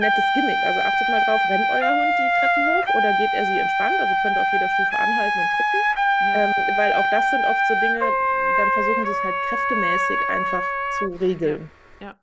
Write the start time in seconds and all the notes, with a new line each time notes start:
0.00 G5
1.81 F5
2.85 G5
4.91 G#5
5.96 G5
8.00 C5
9.04 C#5